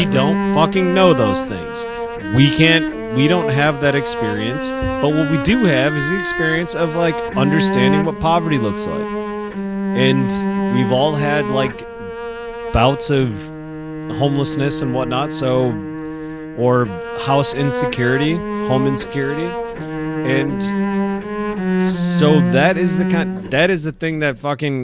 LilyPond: \new Staff \with { instrumentName = "cello" } { \time 4/4 \tempo 4 = 82 g4 c'4 ais4 dis'4 | a4 ais4 c'4 cis'8 dis'8 | f'4 ais4 g4 gis4~ | gis4 g2 gis4 |
ais2 dis2~ | dis2. ais4 | b8 ais8 gis4 ais4 dis4 | g4 gis8 fis8 f4 fis4 | }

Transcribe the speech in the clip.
right. don't fucking know those things. We can't, we don't have that experience. But what we do have is the experience of like understanding what poverty looks like. And we've all had like bouts of homelessness and whatnot. So, or house insecurity, home insecurity. And so that is the kind that is the thing that fucking